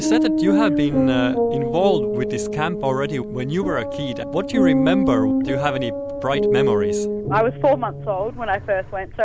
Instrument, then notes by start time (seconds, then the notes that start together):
tuba
0.00 D#4
0.44 D4
0.93 C4
1.33 A#3
1.79 G#3
3.62 C#4
4.53 C4
5.45 C#4
6.33 G#3
7.26 C#3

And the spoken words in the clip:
said that you have been uh, involved with this camp already when you were a kid. What do you remember? Do you have any bright memories? I was four months old when I first went, so